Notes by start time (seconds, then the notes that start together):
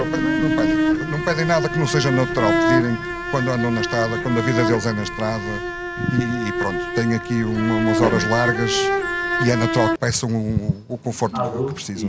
0.00 D#4
0.95 F4
2.35 E4
2.81 F4
4.25 E4
4.75 F4
7.55 E4
8.09 F4
8.55 G4
9.00 F4
9.50 E4